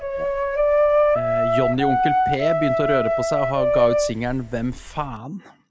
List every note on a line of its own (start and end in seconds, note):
0.00 0.56 C#5
0.56 1.15 D5
1.15 1.74 E5
1.77 2.36 F#5
2.37 3.54 E5
3.54 4.13 D5